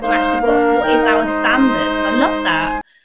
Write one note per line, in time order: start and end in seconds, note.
0.00 0.40 G#3
0.00 0.42 D#4
0.00 0.41 C5
0.00 0.83 F5
0.41 0.81 A#3
0.41 0.82 D4
0.41 1.23 A#4
0.82 1.22 D#3
0.82 2.81 D#4
0.82 1.02 G5
1.02 1.21 F5
1.21 2.81 G#3
1.21 2.81 C5
1.21 2.41 D#5
2.44 2.81 G#5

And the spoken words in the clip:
Well, actually, what what is our standards? I love that.